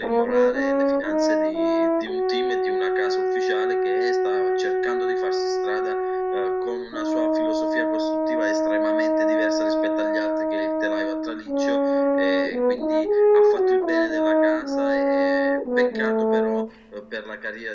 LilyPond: \new Staff \with { instrumentName = "horn" } { \time 4/4 \tempo 4 = 115 ais8 b8 cis'4 dis'4 e'4 | fis'1~ | fis'1~ | fis'4~ fis'16 dis'2~ dis'8.~ |
dis'1~ | dis'2 cis'2 | b8 dis'8 gis'4 fis'8 e'8 dis'4 | cis'2 b8 a4. | }